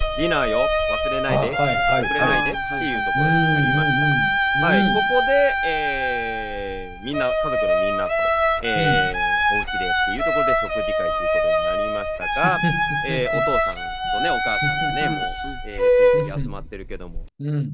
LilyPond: \new Staff \with { instrumentName = "violin" } { \time 4/4 \tempo 4 = 118 dis''2. f''4 | gis''4 g''2.~ | g''1~ | g''2 dis''2 |
e''4 fis''4 gis''4 fis''4 | e''4 dis''2. | gis''2 e''4 fis''4~ | fis''2. b'4 | }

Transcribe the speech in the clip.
ディナーよ、忘れないで、あはいはい。遅れないでっていうところになりました。うんうんうんはい、ここで、えーみんな、家族のみんなと、えーお家でっていうところで食事会っていうことになりましたが、えーお父さんとね、お母さんがね、うん。もう、えー親戚集まってるけども、うん。